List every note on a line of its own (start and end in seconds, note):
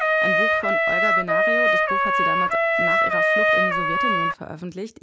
0.00 0.62 D#5
0.62 1.24 E5
1.27 1.87 D#5
1.87 2.49 C#5
2.50 3.10 E5
3.10 3.70 D#5
3.70 4.32 C#5